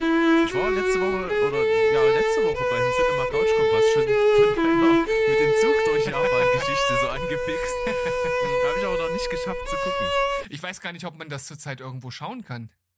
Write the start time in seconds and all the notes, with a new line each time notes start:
0.00 E4
0.50 F#4
1.28 G#4
1.52 A4
2.54 B4
3.31 A4
4.07 G#4
4.56 E4
5.06 A4
6.12 B4
6.59 C#5
7.15 B4
9.65 C#5